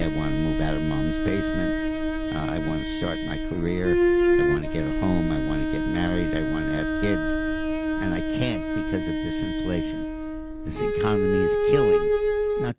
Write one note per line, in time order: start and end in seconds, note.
0.00 3.83 D#4
3.83 4.60 F4
4.61 10.75 D#4
10.75 12.67 G#4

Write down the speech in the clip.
I want to move out of mom's basement. Uh, I want to start my career. I want to get a home. I want to get married. I want to have kids. And I can't because of this inflation. This economy is killing not